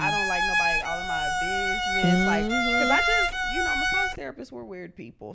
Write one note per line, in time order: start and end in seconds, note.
0.00 0.82 G#5
0.84 2.48 F#5
2.48 3.31 F5
3.31 4.14 F#5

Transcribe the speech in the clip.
I don't like nobody all in my business. Like, cause I just, you know, massage therapists were weird people.